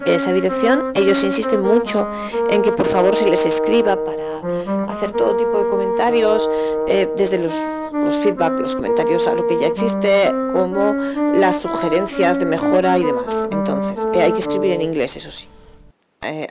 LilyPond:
\new Staff \with { instrumentName = "bassoon" } { \time 4/4 \tempo 4 = 129 cis'4 c'4 cis'4 c'8 ais8 | gis4 ais4 dis2~ | dis4. f8 g8 gis8 ais4~ | ais4 dis2. |
dis'4 d'4 c'4 ais4~ | ais4 g4 c'4 cis'4 | d'4 e'4 cis'4 d'8 cis'8 | b8 a8 g4 a4 d4 | }